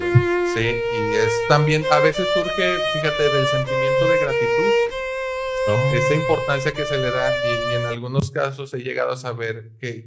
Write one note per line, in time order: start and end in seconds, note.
0.00 0.60 F4
0.62 1.81 A#4
1.81 2.12 C5
2.13 2.43 D5
2.43 3.03 D#5
3.03 3.65 D5
3.66 4.27 C5
4.27 4.88 A#4
4.90 6.73 C5
6.75 7.95 D5